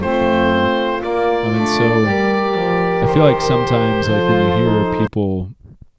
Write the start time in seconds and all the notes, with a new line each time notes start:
0.00 A3 C4 F4 C5
1.00 A#3 D5
1.54 A3 D4
2.03 G3 G4 A#4
2.54 F3
3.04 D#3 C5
4.06 F3 F4 A4
4.61 D#4